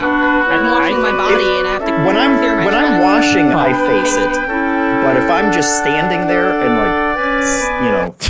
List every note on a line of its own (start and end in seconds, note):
0.00 1.78 B3
0.00 0.44 D4
0.00 0.88 F#4
0.00 0.44 B4
0.46 0.91 E4
0.46 0.89 C#5
0.89 1.80 F#4
0.89 1.79 B4
0.89 1.79 D5
1.78 2.67 C#4
1.78 2.67 E4
1.78 3.58 A4
1.78 2.68 E5
2.67 3.57 D4
2.67 4.46 D4
2.67 3.55 F#5
3.55 4.46 B3
3.55 4.47 B4
3.55 5.34 G5
4.46 5.35 C#4
4.46 5.39 E4
4.46 6.26 A4
5.37 7.18 D4
5.37 6.26 D4
5.37 7.16 F#5
6.26 7.15 A4
6.26 8.05 D5
7.15 7.59 C#4
7.15 8.04 B4
7.15 8.05 G#5
7.59 8.04 B3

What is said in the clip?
shower. I- If I'm washing I my think body and I have to when I'm clear my when I'm washing, I I'm face it. But if I'm just standing there and like, s- you know,